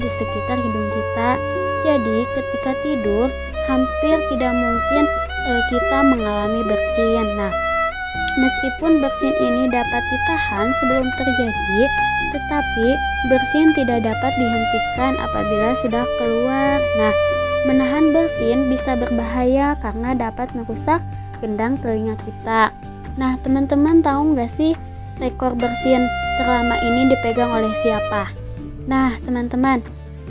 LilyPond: \new Staff \with { instrumentName = "violin" } { \time 4/4 \tempo 4 = 68 cis''1 | dis''4 e''4 fis''8 e''8 dis''4~ | dis''8 e''8 fis''4 dis''4 gis''4 | e''8 fis''8 gis''4 g''2 |
f''4 dis''4 d''2~ | d''2 g''2~ | g''1~ | g''4 f''2 dis''4 | }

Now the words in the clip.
di sekitar hidung kita. Jadi, ketika tidur, hampir tidak mungkin e, kita mengalami bersin. Nah, Meskipun bersin ini dapat ditahan sebelum terjadi, tetapi bersin tidak dapat dihentikan apabila sudah keluar. Nah, menahan bersin bisa berbahaya karena dapat merusak gendang telinga kita. Nah, teman-teman tahu nggak sih rekor bersin terlama ini dipegang oleh siapa? Nah, teman-teman,